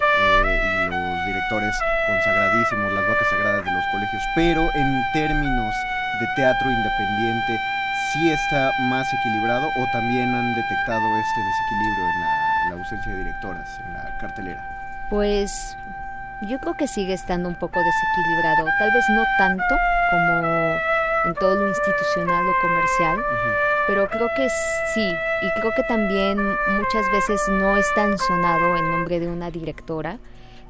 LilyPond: \new Staff \with { instrumentName = "trumpet" } { \time 4/4 \tempo 4 = 66 d''8 e''8 fis''4 e''4 d''4 | g''2 fis''4 g''4~ | g''1 | a''2 g''2~ |
g''2.~ g''8 a''8~ | a''8 g''4 f''4 e''4 d''8~ | d''8 c''4 d''4 e''4.~ | e''4 d''8 c''8 d''4 c''4 | }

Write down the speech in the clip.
eh, y los directores consagradísimos, las vacas sagradas de los colegios. Pero en términos de teatro independiente, ¿sí está más equilibrado o también han detectado este desequilibrio en la ausencia de directoras en la cartelera? Pues yo creo que sigue estando un poco desequilibrado, tal vez no tanto como en todo lo institucional o comercial, pero creo que sí, y creo que también muchas veces no es tan sonado el nombre de una directora,